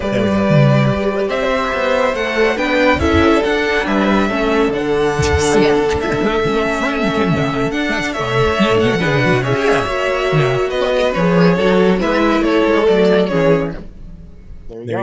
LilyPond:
<<
  \new Staff \with { instrumentName = "violin" } { \time 4/4 \tempo 4 = 140 d''2. e''4~ | e''4 fis''4 g''4 e''4 | fis''4 e''2 fis''4~ | fis''2 e''2~ |
e''2 fis''4 e''4~ | e''8 fis''4. e''2~ | e''4 dis''4 cis''2 | e''4 cis''4 d''4 cis''4 | }
  \new Staff \with { instrumentName = "violin" } { \time 4/4 b'2. c''4~ | c''2 b'4 a'4~ | a'4 b'4 a'2~ | a'1~ |
a'2. cis''4~ | cis''4 b'4 cis''2~ | cis''4 b'2 a'4 | b'4 a'2 gis'4 | }
  \new Staff \with { instrumentName = "viola" } { \time 4/4 g'1~ | g'4 a'4 d'4 e'4 | d'2 cis'4 d'4~ | d'2. cis'4~ |
cis'2 d'4 a'4~ | a'4 gis'8 fis'8 gis'4 fis'4~ | fis'2 gis'4 fis'4 | e'2 a4 cis'4 | }
  \new Staff \with { instrumentName = "cello" } { \time 4/4 g2. c'4 | b4 a4 b4 cis'4 | d'4 g4 a4 d4~ | d2 a16 d16 a4.~ |
a2 d'4 a4~ | a4 d'4 cis'4 ais4~ | ais4 b4 f4 fis4 | gis4 a8 gis8 fis4 e4 | }
>>